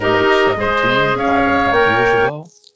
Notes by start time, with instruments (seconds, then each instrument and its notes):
0.00 bassoon D#4, clarinet G4, oboe A#4, flute D#5
0.55 bassoon G#3, clarinet G#4, oboe C5
1.14 bassoon C#4, oboe C#5, flute F5
1.71 bassoon A#3, clarinet A#4, flute G5